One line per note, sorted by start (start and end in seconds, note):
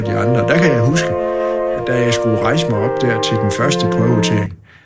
0.00 0.90 A#3
0.00 2.69 F4
0.00 0.90 A#4
0.00 0.90 D5
0.90 1.79 A3
0.90 1.79 C5
0.90 1.82 D#5
1.79 2.68 A#3
1.79 3.58 A#4
1.79 2.72 D5
2.70 3.59 D#3
2.70 3.57 G4
2.70 4.46 C5
3.57 4.46 F3
3.57 4.01 F4
3.57 4.46 A4
4.01 4.46 D#4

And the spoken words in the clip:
de andre. Der kan jeg huske, da jeg skulle rejse mig op der til den første prøvevotering,